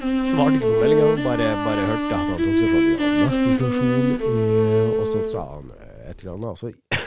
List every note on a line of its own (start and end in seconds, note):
0.00 0.60 C4
0.60 1.16 A3
1.16 2.36 D4
2.38 2.98 E4
2.98 3.28 D4
3.28 3.58 C4
3.59 4.19 B3
4.19 5.39 A3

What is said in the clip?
Svarte ikke på meldinga, bare, bare hørte at han tok seg sånn Ja, neste stasjon er Og så sa han et eller annet, og så